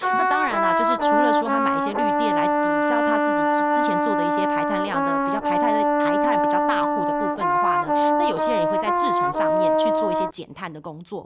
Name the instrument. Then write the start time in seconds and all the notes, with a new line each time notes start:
trombone
0.01 F#4
0.51 E4
0.99 D4
1.45 C#4
1.95 D4
4.92 C#4
5.41 D4
7.39 F4
7.86 D4
8.36 D#4
8.85 F4
9.34 D#4